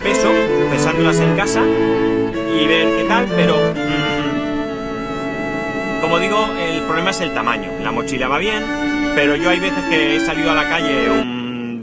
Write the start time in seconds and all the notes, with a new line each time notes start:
0.00 A3 C4 B4 C5
0.22 E4 A4
0.46 D3 F4 B4
0.71 B3
0.94 E3 E4 G#4
1.17 D4
1.39 A2 C#4 E4 A4
2.31 A3 E4 A4 C#5
3.07 G3
3.26 F3 A3 D5
3.52 E3
3.74 D3 D4 F5
4.22 A3 E5
4.67 C#4
8.41 D4 F#5
9.35 C#4 E4 A5
9.60 D4
9.85 E4
10.08 G5
10.32 D4 F#5
10.77 A3 C#4 E5
11.00 G4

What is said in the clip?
peso, pesándolas en casa y ver qué tal, pero... Mmm, como digo, el problema es el tamaño. La mochila va bien, pero yo hay veces que he salido a la calle un